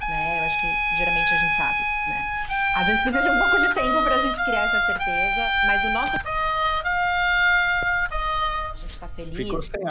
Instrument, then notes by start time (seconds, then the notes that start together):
oboe
0.00 G#5
2.48 G5
3.12 F5
3.75 D#5
4.37 F5
4.99 G5
6.24 D#5
6.84 F5
8.11 D#5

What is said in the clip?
né? Eu acho que geralmente a gente sabe, né? Às vezes precisa de um pouco de tempo para a gente criar essa certeza, mas o nosso. A gente está feliz. Ficou sem né?